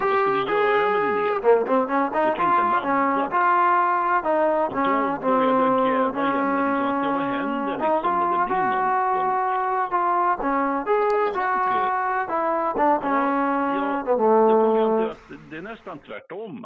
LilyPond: \new Staff \with { instrumentName = "trombone" } { \time 4/4 \tempo 4 = 127 g'4 gis'2 ais8 c'8 | cis'8 dis'8 f'4 cis'4 f'4~ | f'4 dis'4 cis'4 c'4~ | c'4 cis'2.~ |
cis'8 dis'8 f'4 fis'2~ | fis'4 f'4 cis'4 gis'4 | fis'2 e'4 d'8 cis'8~ | cis'4.~ cis'16 b16 a2 | }